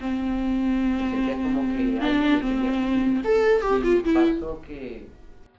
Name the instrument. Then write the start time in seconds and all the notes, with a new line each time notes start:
viola
0.00 C4
2.01 D4
2.40 C4
3.24 A4
3.61 G4
3.83 F4
4.04 E4